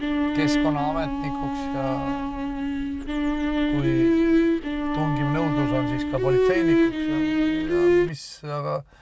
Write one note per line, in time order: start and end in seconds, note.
0.00 0.75 D4
0.75 3.06 C#4
3.06 3.83 D4
3.83 4.60 E4
4.64 6.17 D4
6.17 6.54 F#4
6.54 6.91 E4
6.91 7.68 D#4
7.69 8.07 F4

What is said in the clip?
keskkonnaametnikuks ja kui tungiv nõudlus on siis ka politseinikuks ja, ja mis aga